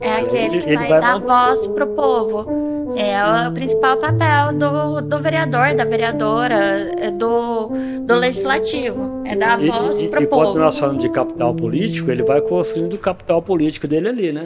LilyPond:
\new Staff \with { instrumentName = "tuba" } { \time 4/4 \tempo 4 = 148 b4 e'8 d'8 cis'4 b8 a8 | gis4 a4 d'4 b4 | e4 a4 a,4 d4~ | d2 a4 d'4 |
e'4 f'4 ais4 c'4 | f8 g8 a8 b8 c'4 g4 | gis4 a8 b8 c'8 d'8 e'4 | e2 a2 | }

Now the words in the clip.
É aquele ele, que vai, vai dar voz para o povo. Sim. É o principal papel do, do vereador, da vereadora, é do, do legislativo. É dar e, voz para o povo. Enquanto nós falamos de capital político, ele vai construindo o capital político dele ali, né?